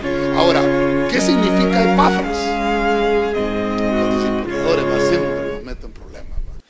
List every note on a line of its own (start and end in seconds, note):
0.00 1.12 C#3
0.00 3.33 C#4
0.00 1.13 F4
0.00 1.14 C#5
1.12 2.23 F#3
1.12 2.25 A#4
1.12 1.70 D#5
1.70 1.97 F5
1.97 2.23 F#5
2.23 3.34 G#3
2.23 3.91 G#4
2.23 3.33 F5
3.33 4.44 G#2
3.33 4.44 C4
3.33 4.44 D#5
3.91 4.45 F#4
4.44 5.55 C#3
4.44 5.60 G#3
4.44 5.56 F4
4.44 5.60 C#5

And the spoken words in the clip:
Ahora, ¿qué significa Epafras? Los discipuladores va siempre los meten en problemas.